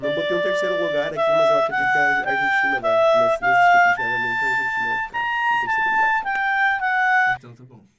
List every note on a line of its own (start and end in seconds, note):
0.02 1.15 D5
1.15 1.70 E5
1.70 2.24 F#5
2.24 2.80 G5
2.81 3.38 E5
3.41 3.96 F5
3.96 5.09 A5
5.13 5.66 A#5
5.66 6.23 A5
6.23 6.80 G5
6.80 7.36 F#5